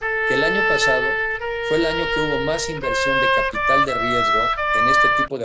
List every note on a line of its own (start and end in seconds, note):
0.01 1.39 A4
1.39 2.80 A#4
2.81 3.52 C5
3.53 3.87 D5
3.87 4.57 E5
4.57 5.27 D5